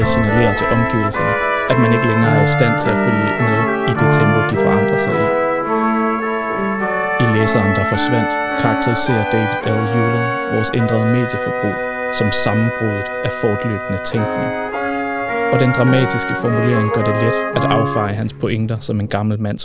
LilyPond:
<<
  \new Staff \with { instrumentName = "trumpet" } { \time 4/4 \tempo 4 = 106 e''2 d''4 c''4 | f''4 e''2 d''4 | e''2 cis''2 | d''4 e''4 fis''2 |
g''4 fis''2 dis''4~ | dis''1~ | dis''4 fis''4 f''2 | fis''4 dis''8 cis''8 dis''4 cis''4 | }
  \new Staff \with { instrumentName = "trumpet" } { \time 4/4 a'2 b'4 a'4~ | a'4 ais'4 a'8 g'8 f'4 | g'4 e'2 a'4~ | a'1 |
b'4 cis''2 b'4~ | b'1~ | b'4 gis'2 ais'4~ | ais'4 gis'2. | }
  \new Staff \with { instrumentName = "trombone" } { \time 4/4 c'8 d'8 e'4 f'8 e'4. | d'2 cis'4 a4 | ais4 b4 a4 e'4 | fis'4 cis'4 d'2~ |
d'4 cis'2 fis'4~ | fis'1~ | fis'4 dis'4 cis'2~ | cis'4. c'16 ais16 c'4 f'4 | }
  \new Staff \with { instrumentName = "double bass" } { \time 4/4 a8 b8 c'4 gis4 a4 | d4 g4 a4 d4 | g4 gis4 a4. g8 | fis4 a4 d'4 cis'4 |
b4 ais2 b4~ | b1~ | b4 c'4 cis'4 ais4 | fis4 gis2 cis4 | }
>>